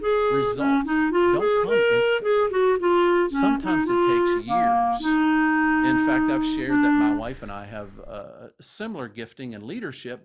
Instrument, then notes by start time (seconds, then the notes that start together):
clarinet
0.00 G#4
0.56 C#4
0.84 D#4
1.11 F4
1.38 G#4
1.67 A#4
2.22 G#4
2.50 F#4
2.79 F4
3.30 C#4
3.63 D#4
3.85 F4
4.46 A#3
5.00 D#4
6.65 D4